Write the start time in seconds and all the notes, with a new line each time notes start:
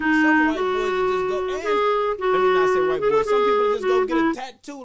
0.00 D#4
0.53 F#4
1.62 G#4
2.18 F#4
2.98 G#4
3.10 A4
3.24 G#4
3.79 F#4
4.07 E4